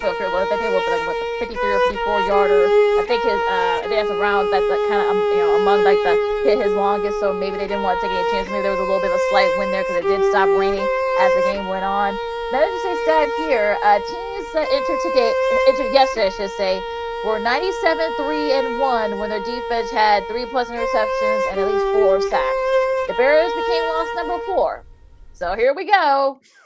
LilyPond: \new Staff \with { instrumentName = "violin" } { \time 4/4 \tempo 4 = 78 ais'2 b'8 ais'8 gis'4 | ais'4 gis'2.~ | gis'2 ais'4 c''4~ | c''4 g'4 c''4 ais'4~ |
ais'2. c''4~ | c''4 ais'2.~ | ais'2. c''4 | g'4 c''4 ais'2 | }